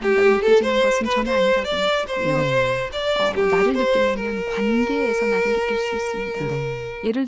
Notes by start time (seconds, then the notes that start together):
0.02 G4
0.42 A4
0.62 C5
1.04 B4
1.25 C5
1.64 D5
2.07 C5
2.92 D5
3.34 G4
3.74 C5
4.16 A#4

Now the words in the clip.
한다고 느껴지는 것은 저는 아니라고 느끼고요. 네. 어, 나를 느끼려면 관계에서 나를 느낄 수 있습니다. 네. 예를